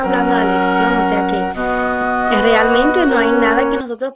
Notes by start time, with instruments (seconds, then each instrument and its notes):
0.00 bassoon F#3, clarinet C#4, oboe A#4, flute F#5
1.54 bassoon B2, clarinet B3, oboe F#4, flute D#5
2.29 bassoon B3
3.06 bassoon A#3, clarinet C#4, flute C#5